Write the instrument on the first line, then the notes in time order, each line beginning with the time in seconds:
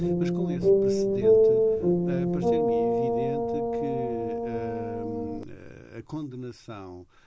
tuba
0.00 F3
0.61 G3
1.21 A3
1.82 F3
2.41 A#3